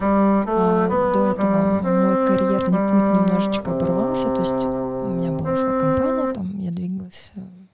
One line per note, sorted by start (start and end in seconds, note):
0.00 0.45 G3
0.45 0.88 A3
0.88 1.34 B3
1.37 1.82 G3
1.83 2.71 C4
2.71 3.62 G3
3.63 5.43 C3
5.43 6.34 C4